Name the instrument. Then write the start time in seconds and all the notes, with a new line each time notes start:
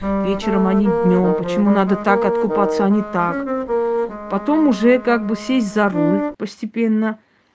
bassoon
0.01 G3
0.40 A3
0.83 A#3
1.21 D#3
1.42 F3
1.64 G3
1.85 G#3
2.06 A#3
2.47 D#3
2.88 G#3
3.28 C#4
3.45 C4
3.67 A#3
4.07 G#3
5.91 D4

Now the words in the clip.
вечером, а не днем, почему надо так откупаться, а не так. Потом уже как бы сесть за руль постепенно,